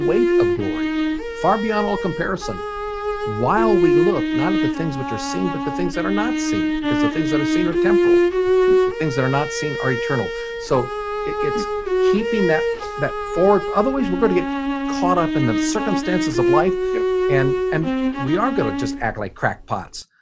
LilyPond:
\new Staff \with { instrumentName = "viola" } { \time 4/4 \tempo 4 = 101 f'4 dis'4 ais'2 | gis'2 f'4 dis'4 | cis'2 dis'4. d'8 | dis'4 f'4 fis'4 ais'4~ |
ais'2 gis'2 | fis'8 ais'4 gis'2 cis'8~ | cis'4. dis'4 cis'8 dis'8 f'8 | fis'2 c'8 cis'16 dis'16 cis'4 | }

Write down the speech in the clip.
weight of glory far beyond all comparison while we look not at the things which are seen, but the things that are not seen, because the things that are seen are temporal. Mm. The things that are not seen are eternal. So it, it's mm. keeping that that forward. Otherwise, we're going to get caught up in the circumstances of life, yep. and and we are going to just act like crackpots